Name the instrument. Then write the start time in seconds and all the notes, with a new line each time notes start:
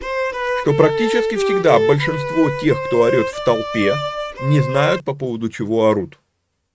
violin
0.02 C5
0.32 B4
0.68 A4
1.34 G4
1.64 A4
1.98 B4
2.68 C5
3.32 D5
4.35 C5